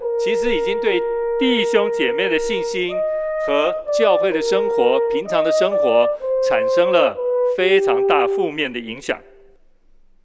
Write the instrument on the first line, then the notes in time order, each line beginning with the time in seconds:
horn
0.00 A#4
2.88 D#5
3.85 D5
4.30 A#4
5.25 D#5
5.71 D5
6.20 C5
7.14 B4
7.58 G4